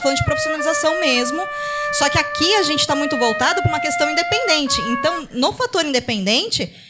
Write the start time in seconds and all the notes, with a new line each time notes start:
0.00 F5
0.26 D#5
0.57 D5
0.84 D#5
1.15 D5
2.87 D#5
3.46 F5
4.65 C#5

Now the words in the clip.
falando de profissionalização mesmo. Só que aqui a gente está muito voltado para uma questão independente. Então, no fator independente,